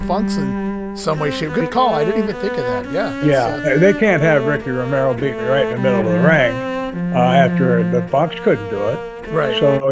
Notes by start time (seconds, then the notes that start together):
0.00 G3
1.16 C4
1.47 B3
1.72 A3
2.31 B3
2.84 C#4
3.46 D4
4.04 A3
4.60 A#3
5.20 A3
5.76 G3
6.04 F3
6.35 C4
6.93 F3
8.08 A#3
9.25 A3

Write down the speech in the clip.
Funks in some way, shape. Good call. I didn't even think of that. Yeah, yeah. Uh, they can't have Ricky Romero beat me right in the middle of the ring uh, after the Funks couldn't do it. Right. So